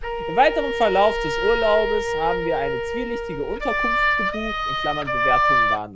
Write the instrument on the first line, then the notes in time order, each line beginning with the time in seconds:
oboe
0.02 A#4
3.60 D5
4.32 D#5
5.06 D5